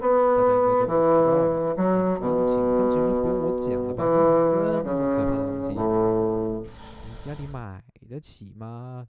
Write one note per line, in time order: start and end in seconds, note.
0.00 0.87 B3
0.87 1.75 E3
1.76 2.19 F#3
2.19 3.95 B2
3.97 4.84 E3
4.84 5.72 C#3
5.74 6.63 A2